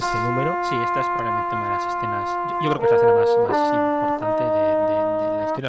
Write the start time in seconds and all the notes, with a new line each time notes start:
0.01 F4
2.78 A#3
3.50 D4
4.20 D#4